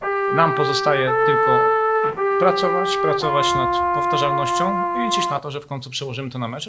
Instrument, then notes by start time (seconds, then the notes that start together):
trombone
0.02 G4
1.06 A4
2.16 G4
3.21 F4